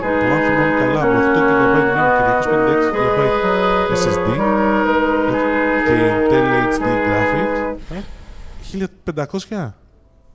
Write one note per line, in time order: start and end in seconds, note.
0.00 0.99 G#3
0.00 0.98 D#4
0.00 0.97 G#4
0.00 0.99 B4
0.98 1.97 A#3
0.98 1.91 C#4
0.98 2.93 F#4
0.98 1.94 C#5
1.91 2.40 B3
1.91 3.88 D#5
1.98 2.45 B3
2.45 2.92 A#3
2.45 2.91 D#4
2.91 3.40 G#3
2.91 4.36 G#4
2.91 4.38 B4
3.41 3.89 F#3
3.89 4.35 F3
3.89 4.84 C#5
4.35 4.83 G3
4.35 7.78 D#4
4.35 5.32 A#4
4.84 5.82 G#3
4.84 5.81 B4
5.32 6.29 G#4
5.83 6.79 D#3
5.83 6.80 A#4
6.32 6.79 G4
6.79 7.76 G#3
6.79 7.76 G#4
6.79 7.78 B4